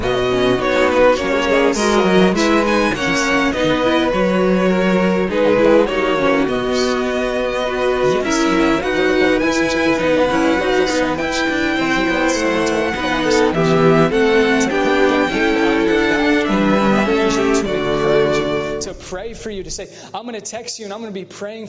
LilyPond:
<<
  \new Staff \with { instrumentName = "violin" } { \time 4/4 \tempo 4 = 102 dis''4 cis''8 b'8 cis''4 dis''4 | e''8 gis''8 fis''4 dis''4 cis''4~ | cis''4 b'4 cis''4 dis''4~ | dis''2 e''4 fis''4 |
gis''4 fis''2 g''4~ | g''4 fis''2 e''4 | fis''4 g''2 fis''4 | e''2 d''2 | }
  \new Staff \with { instrumentName = "violin" } { \time 4/4 fis'2~ fis'8 gis'8 ais'4 | b'4 cis''4 b'2 | ais'4 gis'4 fis'2~ | fis'4 b'4 ais'4 b'4~ |
b'1 | c''2 b'8 a'8 g'4 | a'4 g'4 a'2 | b'4 a'8 g'8 fis'2 | }
  \new Staff \with { instrumentName = "viola" } { \time 4/4 b8 cis'8 dis'4 cis'4 fis'4 | e'8 dis'8 cis'4 dis'8 e'8 fis'4~ | fis'4 dis'8 e'8 dis'8 cis'8 b4~ | b4 fis'4 e'4 fis'4 |
e'4 dis'8 e'8 fis'8 dis'8 e'4~ | e'2 dis'4 b4 | c'4 d'4 e'4. d'8~ | d'8 cis'16 b16 cis'4 a2 | }
  \new Staff \with { instrumentName = "cello" } { \time 4/4 b,4 b4 ais4 gis8 fis8 | gis4 ais4 b4 fis4~ | fis4 gis4 ais4 b4~ | b2 cis'4 dis'4 |
e'4 b8 cis'8 dis'8 b8 e'8 d'8 | c'8 b8 a4 b4 e4 | a4 b4 cis'4 d'4 | g4 a4 d2 | }
>>